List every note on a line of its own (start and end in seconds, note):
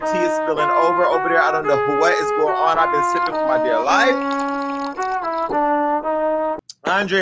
0.01 0.56 D#4
0.58 1.11 F4
1.11 1.64 F#4
1.64 2.46 G#4
2.46 2.74 F#4
2.75 3.31 F4
3.31 3.86 D#4
3.87 4.96 C#4
4.96 5.22 F#4
5.22 5.50 E4
5.51 6.03 D4
6.03 6.58 D#4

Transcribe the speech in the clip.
tea is spilling over over there, I don't know what is going on. I've been sipping for my dear life. Andre